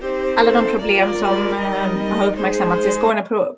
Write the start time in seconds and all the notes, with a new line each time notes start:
0.00 C4 D#4 G4 C5
0.41 A4
0.78 A#3 F4 A#4 D5
1.17 G#3
1.55 G3 D#4 D#5
2.35 G#3 G#4 C5